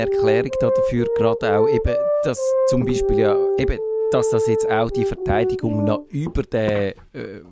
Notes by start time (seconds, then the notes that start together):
0.00 G4
0.48 C5
0.96 A#4
1.39 A4
1.85 D5
2.35 C5
2.79 G4
3.74 A4
4.90 G4
5.16 F#4
5.61 D4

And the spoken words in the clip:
Erklärung dafür, gerade auch eben, dass zum Beispiel ja eben dass das jetzt auch die Verteidigung noch über den äh,